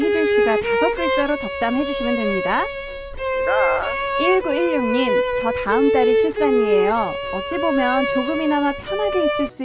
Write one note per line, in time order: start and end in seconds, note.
0.00 0.62 G#4
0.62 0.93 A#4
0.96 1.25 C5
1.25 3.14 C#5
3.18 3.81 C5
3.82 4.40 C#5
4.40 5.66 B4
5.68 6.31 A4
6.35 6.94 G#4
6.94 8.83 C#5
8.86 9.49 D5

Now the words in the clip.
희준 씨가 다섯 글자로 덕담 해주시면 됩니다. 좋습니다. 1916님, 저 다음 달이 출산이에요. 어찌 보면 조금이나마 편하게 있을 수